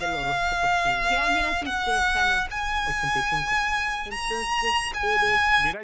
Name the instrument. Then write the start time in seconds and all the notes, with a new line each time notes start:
violin
0.00 F5
1.65 F#5
2.50 G#5
4.10 A#5
4.93 G#5